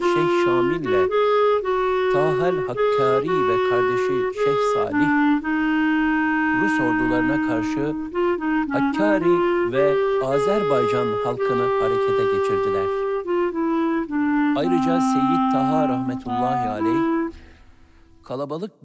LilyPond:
\new Staff \with { instrumentName = "clarinet" } { \time 4/4 \tempo 4 = 111 f'4. fis'8 gis'4 fis'4~ | fis'4 gis'4 fis'2 | gis'4 d'4 dis'2~ | dis'2. f'8 dis'8 |
cis'8 dis'8 f'4 g'4 gis'4~ | gis'4 g'2.~ | g'8 f'8 e'4 d'4 c'4~ | c'2 b4 e'4 | }